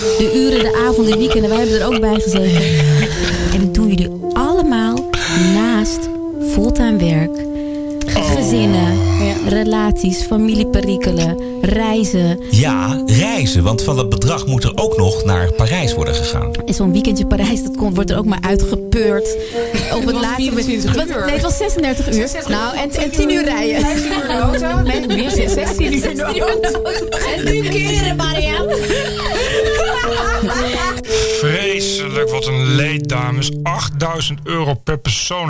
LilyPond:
\new Staff \with { instrumentName = "tuba" } { \time 4/4 \tempo 4 = 57 a2. f4 | f'4 e'4 d'2 | e'4 f'4 b2 | c'4 g4 a4 ais4 |
c'4 f8 g8 a8 ais8 c'4 | cis'2 d'4 b4 | g4 a4 d4 gis4 | a8 ais8 b8 a8 g8 a8 d4 | }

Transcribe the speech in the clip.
de uren, de avonden, de weekenden. Wij hebben er ook bij gezeten. En dat doen jullie allemaal naast fulltime werk. Gezinnen, relaties, familieperikelen, reizen. Ja, reizen. Want van dat bedrag moet er ook nog naar Parijs worden gegaan. En zo'n weekendje Parijs, dat komt, wordt er ook maar uitgepeurd. Op het, was laatste 24 het was- uur. Nee, het was 36 uur. 36 uur, nou, en, van en 10 10 uur rijden. 15 uur in de auto. Nee, meer 16 uur in de auto. En nu keren, Mariam. Vreselijk, wat een leed, dames. 8000 euro per persoon.